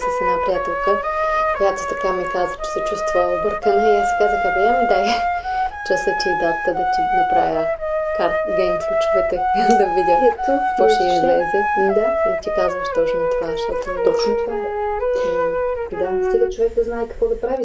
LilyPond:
\new Staff \with { instrumentName = "flute" } { \time 4/4 \tempo 4 = 116 b'4 cis''4 dis''4 cis''4~ | cis''4 dis''2 f''4~ | f''2~ f''8 fis''8 gis''4~ | gis''4 fis''4. e''8 dis''4~ |
dis''4 e''4 fis''4 gis''4 | fis''2 gis''4 e''4 | dis''8 cis''8 b'4 ais'8 b'16 cis''16 ais'4 | gis'4 b'4. ais'16 gis'16 fis'4 | }